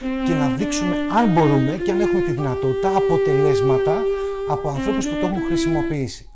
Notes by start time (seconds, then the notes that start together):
0.01 C4
0.59 D4
1.17 D#4
1.78 F4
2.37 G4
4.74 C4
5.03 D4
5.35 E4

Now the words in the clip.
και να δείξουμε αν μπορούμε και αν έχουμε τη δυνατότητα αποτελέσματα από ανθρώπους που το έχουν χρησιμοποιήσει.